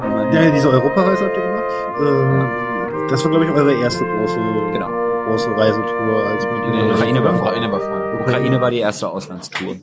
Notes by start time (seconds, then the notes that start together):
0.00 C4 D#4 C5 D#5
0.50 A#3
0.97 A3 F4
1.93 A#3 A#4 D5
2.89 D#3 G4 C5
3.89 F3 F4 A4
4.84 A#3 A#4 D5
6.76 A3
7.72 G3 G4 D#5